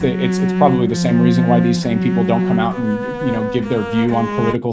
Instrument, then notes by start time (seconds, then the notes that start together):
cello
0.00 F#3
0.91 F3
1.84 F#3
2.72 B3
3.63 A#3
4.10 G#3